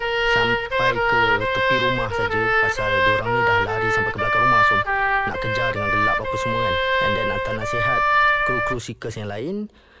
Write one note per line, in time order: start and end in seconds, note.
0.00 0.69 A#4
0.70 0.94 C5
0.94 1.39 A#4
1.39 2.09 C5
2.10 2.29 A#4
2.29 2.75 A4
2.76 3.22 C5
3.24 3.67 A#4
3.67 4.13 A4
4.17 4.85 D5
4.85 5.31 G4
5.33 5.74 C5
5.74 6.21 D5
6.23 7.59 C5
7.59 8.75 D5